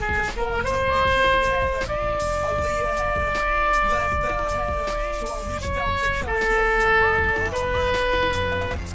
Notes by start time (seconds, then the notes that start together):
0.00 G#4
0.36 A#4
0.63 C5
1.88 D5
5.61 C#5
6.26 A4
7.52 B4